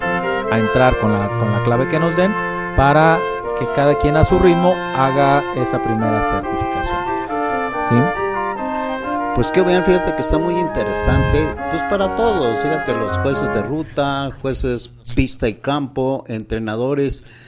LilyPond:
<<
  \new Staff \with { instrumentName = "flute" } { \time 4/4 \tempo 4 = 140 f''4 e''4 d''2 | c''1 | d''8 e''8 f''4 g''4 a''4~ | a''4 g''4 f''4 g''4 |
a''4 f''4 g''8 f''8 ais''4 | a''8. g''16 f''4 g''2 | ais''4 gis''2 f''4 | fis''4 f''4 dis''4 cis''4 | }
  \new Staff \with { instrumentName = "oboe" } { \time 4/4 a'8 ais'8 c''4. ais'16 a'16 ais'4 | a'2. c''4 | ais'4 c''2.~ | c''2 d''4 c''4~ |
c''4 d''2. | c''4. ais'2~ ais'8~ | ais'4 c''2 gis'4 | ais'4 gis'4. fis'8 f'4 | }
  \new Staff \with { instrumentName = "trombone" } { \time 4/4 c'4. f'2~ f'8~ | f'1~ | f'2 e'4 f'4~ | f'4 g'4 a'4 g'4 |
f'8 g'8 a'4 d'4 g'8 f'8 | dis'4 f'4 dis'2~ | dis'2. cis'4~ | cis'2 c'4 gis4 | }
  \new Staff \with { instrumentName = "tuba" } { \time 4/4 f8 g8 a4 ais4 ais,4 | f2. a4 | ais4 a4 c'4 f4 | f'4 e'4 d'4 e'4 |
f'8 e'8 d'8 c'8 ais8 a8 g4 | c'4 d'4 dis'2 | g4 gis2 cis'4 | fis4 gis8 fis8 gis8 fis,8 cis4 | }
>>